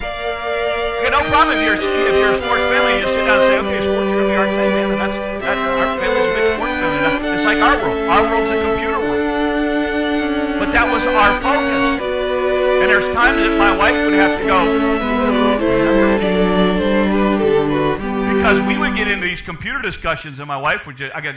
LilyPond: <<
  \new Staff \with { instrumentName = "violin" } { \time 4/4 \tempo 4 = 100 f''2 g''4 dis''4 | f''4 dis''4 d''2~ | d''4 e''4 fis''4 g''4 | fis''4 e''2 fis''4~ |
fis''2 g''4 fis''4 | d''2 e''4 fis''4 | e''4. d''8 c''4 d''4 | c''8 b'8 a'8 b'8 g'2 | }
  \new Staff \with { instrumentName = "violin" } { \time 4/4 d''2 dis''4 g'4 | d''4 c''4 b'2~ | b'4 c''2 b'4 | a'1~ |
a'2 b'4 cis''4 | b'2 a'2~ | a'4 b'4 a'2~ | a'8 g'4 fis'8 g'2 | }
  \new Staff \with { instrumentName = "viola" } { \time 4/4 ais'2. c''4 | g'1~ | g'2 a'4 d'4~ | d'4 cis'2 d'4~ |
d'2. cis'4 | fis'2 e'4 d'4 | cis'4 b4 e'4 d'4~ | d'2 b2 | }
  \new Staff \with { instrumentName = "cello" } { \time 4/4 ais2 dis'4 d'8 c'8 | b4 c'4 g2~ | g4 c'4 b8 a8 b8 cis'8 | d'4 a2 d'4~ |
d'4 cis'4 b4 ais4 | b2 cis'4 d'4 | a4 gis4 a8 g8 fis4 | g4 d4 g2 | }
>>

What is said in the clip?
I got no problem if you're if you're a sports family and you sit down and say, okay, sports are going to be our thing, man, and that's that. Our family's a big sports family. Now, it's like our world. Our world's a computer world. But that was our focus. And there's times that my wife would have to go, woohoo, remember me? Because we would get into these computer discussions, and my wife would just, I could